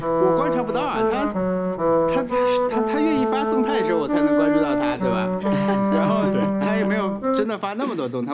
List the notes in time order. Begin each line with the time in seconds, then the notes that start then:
0.00 E3
0.93 A3
1.12 G#3
1.33 F#3
1.76 E3
2.29 B3
2.70 A3
4.06 D4
4.99 F#3
5.41 G3
7.20 C4